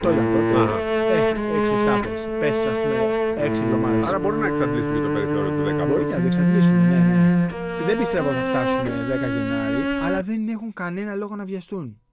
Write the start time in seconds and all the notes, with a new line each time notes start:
0.02 A2
0.68 A3
1.35 G#3
2.05 A3
3.37 A2
4.09 D3
6.16 F3
7.49 A#3
8.18 C4
8.88 C#4